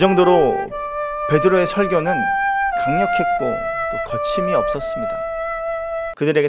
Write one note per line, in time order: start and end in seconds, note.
0.00 0.67 G4
0.69 2.04 D5
2.04 2.71 G5
2.71 3.38 F5
3.38 4.07 E5
4.08 4.76 D5
4.77 6.14 E5